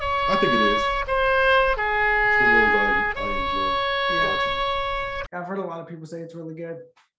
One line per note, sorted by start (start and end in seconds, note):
0.00 1.05 C#5
1.07 1.76 C5
1.76 3.15 G#4
3.15 5.24 C#5